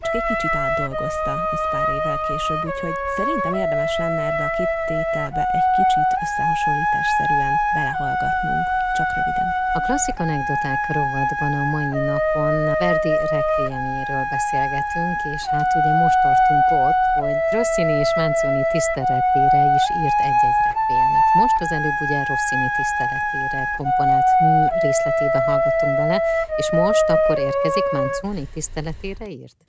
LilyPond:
\new Staff \with { instrumentName = "flute" } { \time 4/4 \tempo 4 = 68 e''4 dis''2 cis''4 | e''2 fis''4 gis''4~ | gis''4 fis''2~ fis''8 gis''8~ | gis''4. dis''2 gis''8~ |
gis''4. fis''2 e''8~ | e''4. fis''4 gis''4 a''8~ | a''8 gis''2~ gis''8 fis''4 | e''2 dis''4 cis''4 | }